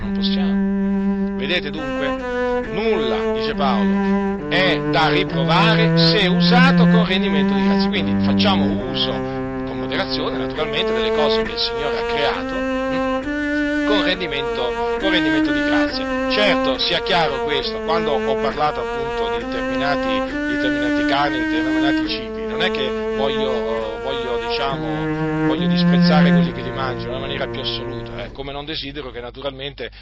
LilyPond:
\new Staff \with { instrumentName = "cello" } { \time 4/4 \tempo 4 = 68 g2 c'8 b8 a4 | g4 d4 e4 f4 | g4 g,4 c2 | a4 ais4 c'4 d'4 |
ais4 dis'8 d'8 c'4 ais4 | a4 ais4 c'4 d'4 | dis'4 a2 ais4 | dis4 f4 ais,2 | }